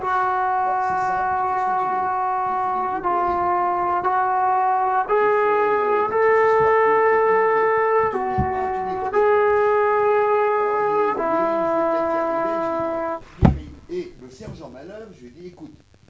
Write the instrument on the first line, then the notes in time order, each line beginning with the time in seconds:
trombone
0.00 F#4
3.02 F4
4.03 F#4
5.08 G#4
6.10 A4
8.13 F#4
9.12 G#4
11.17 E4